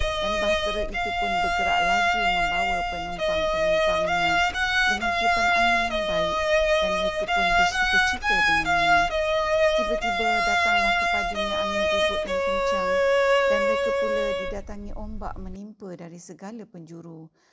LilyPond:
\new Staff \with { instrumentName = "violin" } { \time 4/4 \tempo 4 = 132 dis''2 f''2~ | f''2. dis''4~ | dis''4 f''4 fis''4 f''4~ | f''4 dis''2. |
f''4 fis''4 gis''4 f''4 | dis''2 f''2~ | f''4 dis''2 cis''4~ | cis''1 | }